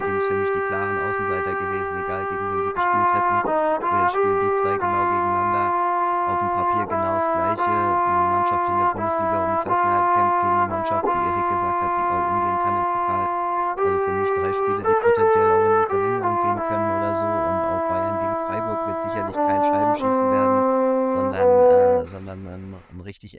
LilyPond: \new Staff \with { instrumentName = "trombone" } { \time 4/4 \tempo 4 = 87 g'1 | f'4 dis'8 f'8 g'4 f'4~ | f'2 e'4 f'4~ | f'4 e'4 f'4. e'8 |
f'1 | g'4. a'16 ais'16 a'4 g'8 f'8 | e'1 | d'4 c'2 b4 | }